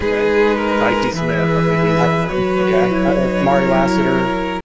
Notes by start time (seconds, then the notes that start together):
0.00 G#3 D#4 G#4 B4
0.56 A#4
1.12 E3 G#4 B4 E5
2.28 F#3 F#4 C#5
2.90 E4
3.20 D#4
3.46 E4 A#4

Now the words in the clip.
Okay. Tyke Smith, I think he's on there. Okay. yeah, uh, Kamari Lassiter,